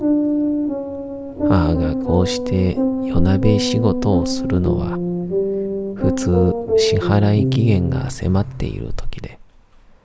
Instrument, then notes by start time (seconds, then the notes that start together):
tuba
0.00 D4
0.67 C#4
1.39 D4
1.74 C4
2.04 B3
2.76 C4
3.41 B3
4.09 C4
4.65 F3
5.29 G3
6.00 C4
6.32 A#3
6.68 A3
7.00 F3
7.35 C3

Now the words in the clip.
母がこうして夜なべ仕事をするのは普通支払い期限が迫っている時で、